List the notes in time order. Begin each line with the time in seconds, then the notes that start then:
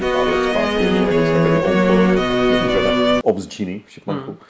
0.00 B3 F#4 D#5
0.28 A#3
0.55 G#3 G#4
0.80 F#3
1.10 E3 C#5
1.61 F#3 A#3 F#4
2.15 B2 B3 D#5
2.68 D5